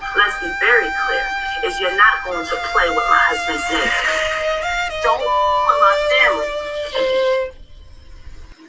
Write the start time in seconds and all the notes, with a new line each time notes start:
0.00 G5
2.31 F5
4.05 D#5
4.62 F5
4.89 D#5
5.19 D5
6.92 C5